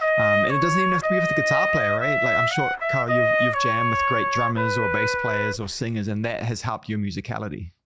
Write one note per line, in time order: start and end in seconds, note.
0.00 0.49 D#5
0.49 1.00 C#5
1.02 2.00 D#5
2.00 2.50 E5
2.50 2.76 F#5
2.80 3.06 E5
3.07 3.53 D#5
3.53 4.55 C#5
4.56 5.58 B4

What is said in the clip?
Um, and it doesn't even have to be with a guitar player, right? Like I'm sure, Karl, you've you've jammed with great drummers or bass players or singers, and that has helped your musicality.